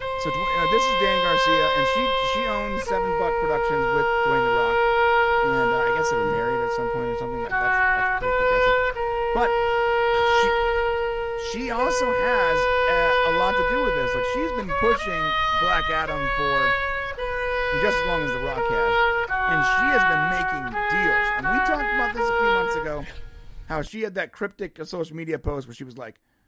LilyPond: \new Staff \with { instrumentName = "oboe" } { \time 4/4 \tempo 4 = 84 c''1 | ais'1~ | ais'2~ ais'8 fis'4 b'8~ | b'8 ais'2.~ ais'8~ |
ais'8 b'2.~ b'8~ | b'8 cis''8 dis''4. cis''4. | b'2 ais'4 fis'4~ | fis'4 gis'4 fis'8 gis'8 ais'4 | }